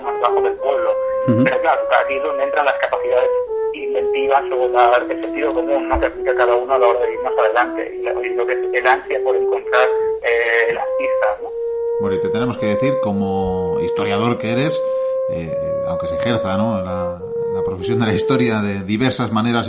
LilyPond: \new Staff \with { instrumentName = "horn" } { \time 4/4 \tempo 4 = 103 gis'8 g'8 c''2 cis''4~ | cis''4 b'4 a'8 gis'4 fis'8~ | fis'8 e'2 fis'4 g'8 | a'16 b'16 a'8 e'8 fis'2 g'8~ |
g'8 a'4 ais'4 c''4 ais'8~ | ais'4. c''4 ais'4.~ | ais'8 c''2 cis''4.~ | cis''4 c''8 ais'4 g'8 a'4 | }